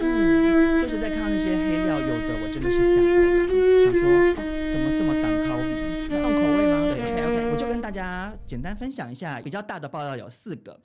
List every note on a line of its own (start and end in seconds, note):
0.00 0.87 E4
0.87 2.61 D#4
2.62 3.48 F4
3.48 3.91 F#4
3.91 4.34 F4
4.36 6.09 D#4
6.09 6.96 D4
6.96 7.83 A#3